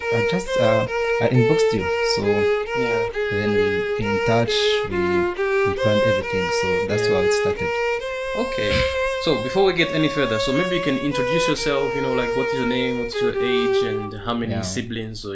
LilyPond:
\new Staff \with { instrumentName = "violin" } { \time 4/4 \tempo 4 = 135 ais'4 c''4 ais'4 a'4 | ais'4 gis'4 ais'4 gis'4~ | gis'4 ais'4 gis'4 f'4 | g'4 c''4 ais'4. gis'8~ |
gis'4 ais'4 c''2~ | c''2 cis''2~ | cis''4 b'4 ais'2~ | ais'4. gis'8 g'2 | }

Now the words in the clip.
I just uh, I inboxed you. So Yeah. then we in touch. We we planned everything. So that's Yeah. how it started. Okay. So before we get any further, so maybe you can introduce yourself. You know, like what's your name, what's your age, and how many Yeah. siblings or